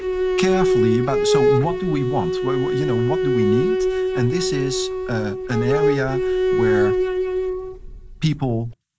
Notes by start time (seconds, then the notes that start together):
0.00 F#4
1.07 G#4
1.63 F#4
5.49 G#4
6.09 F#4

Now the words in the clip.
carefully about so what do we want? What, what- you know, what do we need? And this is uh, an area where people